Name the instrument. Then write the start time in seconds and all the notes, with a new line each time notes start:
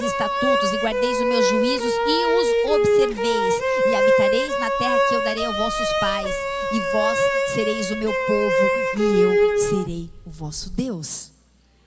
violin
0.00 C#5
0.90 B4
1.78 A#4
2.67 G#4
3.16 A#4
3.59 C5
4.47 C#5
5.37 D#5
6.25 C#5
8.06 C5
8.96 G#4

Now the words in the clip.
estatutos, e guardeis os meus juízos, e os observeis, e habitareis na terra que eu darei aos vossos pais, e vós sereis o meu povo, e eu serei o vosso Deus.